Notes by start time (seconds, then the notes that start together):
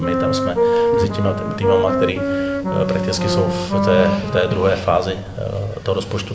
0.00 C4
0.54 A#3
1.08 G#3
1.60 A#3
1.85 C4
2.15 C#4
2.63 F#3
3.17 F3
3.68 G3
4.20 G#3